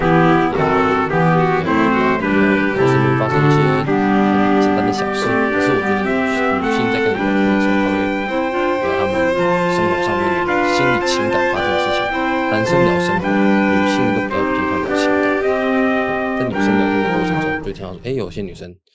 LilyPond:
<<
  \new Staff \with { instrumentName = "trumpet" } { \time 4/4 \tempo 4 = 109 g'4 a'4 g'4 c''4 | b'4 a'2 g'4~ | g'4 d''2 e''4 | fis''4 g''2.~ |
g''4 a''2 f''4 | a''16 gis''16 a''8 g''2 a''4 | g''2 c''4 d''4 | dis''2 g''2 | }
  \new Staff \with { instrumentName = "violin" } { \time 4/4 e'4 fis'4 g'8 fis'8 e'8 fis'8 | g'2 fis'4 d'4~ | d'4 g'2. | a'4 b'2 c''4~ |
c''2. b'4 | c''4 d''4 c''2 | b'2 g'2~ | g'2 ais'2 | }
  \new Staff \with { instrumentName = "clarinet" } { \time 4/4 b4 c'4 b4 c'4 | d'4 e'4 d'8 c'8 b4~ | b4. c'8 d'8 b8 c'4~ | c'4 d'2 e'8 f'8 |
g'8 e'8 f'2.~ | f'2 e'4 f'4 | d'2 dis'4 d'4 | c'2 d'4 dis'4 | }
  \new Staff \with { instrumentName = "double bass" } { \time 4/4 e4 dis4 e4 a4 | g4 c4 d4 g4~ | g4. a8 b8 g8 c'8 b8 | a4 g2 c'8 d'8 |
e'8 c'8 f4 f'8 e'8 d'4 | c'4 b4 c'4 f4 | g2 c'4 b4 | c'2 g4 f8 dis8 | }
>>